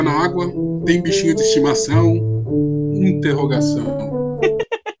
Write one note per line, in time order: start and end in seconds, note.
0.00 0.53 C#3
0.53 0.81 E3
0.83 1.07 F3
1.07 1.33 G3
1.33 1.88 A3
1.91 2.45 A2
2.48 3.54 D3
3.54 3.81 D4
3.84 4.11 C#4
4.11 4.38 B3
4.38 4.63 A3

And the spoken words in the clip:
na água, tem bichinho de estimação? Interrogação.